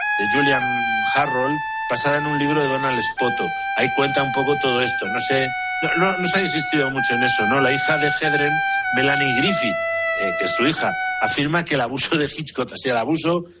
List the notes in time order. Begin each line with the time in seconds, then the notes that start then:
0.00 G#5
0.61 G5
1.24 A5
3.16 G5
5.04 F#5
6.95 G5
7.55 F#5
8.22 G5
8.83 F#5
9.46 E5
10.75 F#5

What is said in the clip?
de Julian Harrold, basada en un libro de Donald Spoto. Ahí cuenta un poco todo esto. No sé, no, no, no se ha insistido mucho en eso, ¿no? La hija de Hedren, Melanie Griffith, eh, que es su hija, afirma que el abuso de Hitchcock, sea, el abuso